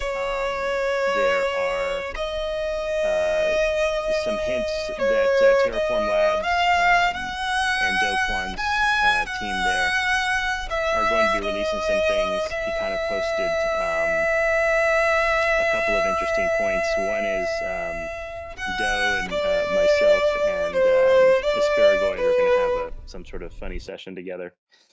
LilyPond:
\new Staff \with { instrumentName = "violin" } { \time 4/4 \tempo 4 = 84 cis''2. dis''4~ | dis''2. cis''4 | dis''4 f''4 fis''2 | gis''4 fis''2 e''4 |
dis''4. e''2~ e''8~ | e''1~ | e''2 fis''4 d''4~ | d''4 c''4 d''4 b'4 | }